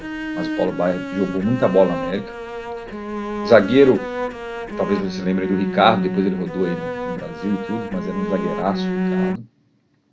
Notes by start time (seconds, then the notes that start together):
0.00 D#4
0.68 C#4
1.43 C4
2.15 A#3
2.90 G#3
3.59 C#4
3.95 B3
4.31 A#3
4.70 G#3
5.03 F#3
6.47 B3
7.19 A#3
7.93 G#3
8.66 F#3